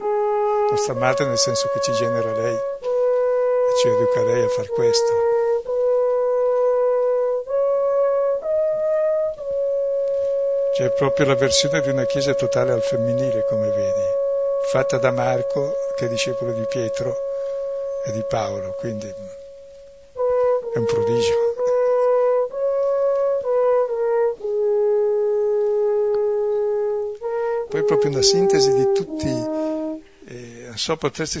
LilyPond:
\new Staff \with { instrumentName = "horn" } { \time 4/4 \tempo 4 = 64 gis'4 cis''2 b'4~ | b'4 ais'4 b'2 | cis''4 dis''4 cis''2~ | cis''1~ |
cis''1~ | cis''4. b'8 ais'4 b'4 | cis''4 b'8 ais'8 gis'2~ | gis'4 ais'8 gis'8 g'4 dis'4 | }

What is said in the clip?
Nostra madre nel senso che ci genera lei e ci educa lei a far questo. C'è proprio la versione di una chiesa totale al femminile, come vedi, fatta da Marco, che è discepolo di Pietro e di Paolo, quindi è un prodigio. Poi proprio una sintesi di tutti, eh, non so, potresti